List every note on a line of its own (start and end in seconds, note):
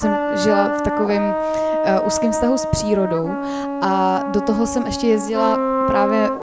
0.00 1.08 D4
1.09 3.22 D#4
3.22 5.32 C#4
5.32 6.39 C4